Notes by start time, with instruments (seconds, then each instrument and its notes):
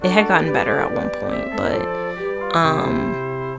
0.00 tuba D4, trombone F#4, horn A4, trumpet D5
0.41 tuba G3, trombone G4, horn B4
0.64 tuba A3, horn C5
0.87 tuba B3, horn D5
1.30 tuba C4, trumpet E5
1.50 trombone A4, horn C5
1.63 trombone A#4
1.71 tuba F3, trombone A4, trumpet D5
2.16 tuba G3, trombone G4, horn B4
2.39 trombone F4
2.60 tuba C3, trombone E4, horn G4, trumpet C5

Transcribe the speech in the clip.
It had gotten better at one point, but um,